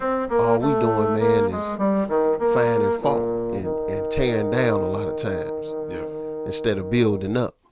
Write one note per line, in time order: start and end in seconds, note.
0.00 0.28 C4
0.29 0.59 A#3
0.61 1.19 A3
1.19 1.49 A#3
1.51 1.78 G#3
1.78 2.08 G3
2.08 2.38 D#3
2.38 2.98 A#3
3.01 3.61 A#2
3.61 7.50 D#3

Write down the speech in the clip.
all we doing, man, is finding fault and and tearing down a lot of times Yeah. instead of building up.